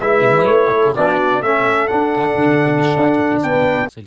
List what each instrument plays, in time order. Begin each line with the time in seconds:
0.00 tuba G#3, trombone E4, horn B4, trumpet E5
0.45 tuba A3, trumpet C#5
0.71 horn A4
0.96 tuba B3, trombone D4, horn F#4, trumpet D5
1.41 tuba A3, trombone C#4, horn A4, trumpet E5
1.87 trombone D4, tuba D4, trumpet F#5
2.35 tuba D3
2.96 tuba D4
3.42 tuba B3, horn B4, trumpet G5